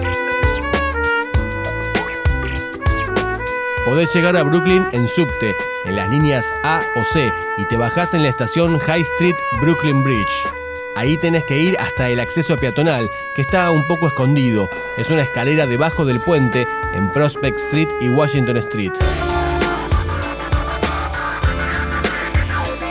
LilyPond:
\new Staff \with { instrumentName = "trumpet" } { \time 4/4 \tempo 4 = 97 b'4 cis''8 ais'8 b'2~ | b'8 cis''8 fis'8 b'4 ais'8 fis'4 | b'4. a'2~ a'8~ | a'2 b'4 cis''8 b'8 |
cis''4 b'2.~ | b'4 cis''2 b'4~ | b'2 a'2 | gis'2~ gis'8 fis'8 f'4 | }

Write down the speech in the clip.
Podés llegar a Brooklyn en subte, en las líneas A o C, y te bajás en la estación High Street Brooklyn Bridge. Ahí tenés que ir hasta el acceso peatonal, que está un poco escondido. Es una escalera debajo del puente en Prospect Street y Washington Street.